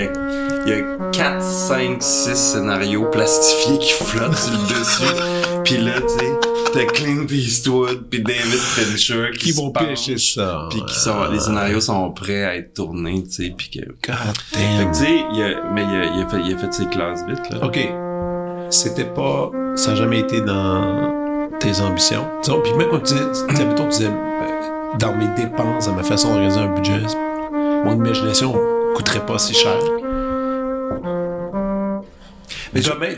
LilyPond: \new Staff \with { instrumentName = "bassoon" } { \time 4/4 \tempo 4 = 60 cis'4 fis4 cis4 dis4 | gis4 f4 ais4 dis4~ | dis1~ | dis2~ dis8 dis'4 e'8~ |
e'8 f'4 f2 c'8~ | c'8 d'4 dis'4 ais8 c'8 d'8 | dis'4 f'8 dis'8 d'4 dis'8 d'8 | c'8 ais8 gis8 ais8 c'4 f8 g8 | }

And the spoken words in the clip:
a, il y a 4, 5, 6 scénarios plastifiés qui flottent sur le dessus. Puis là, tu sais, t'as Clint Eastwood puis David Fincher qui, qui vont pêcher ça. Puis qui sont, les scénarios sont prêts à être tournés, tu sais, puis que... God Fait damn. que, tu sais, mais il a, il a fait, il a fait ses classes vite, là. OK. C'était pas... Ça n'a jamais été dans tes ambitions. Disons, puis même quand tu disais... tu sais, mettons, tu disais, euh, dans mes dépenses, dans ma façon d'organiser un budget, mon imagination coûterait pas si cher. Mais demain,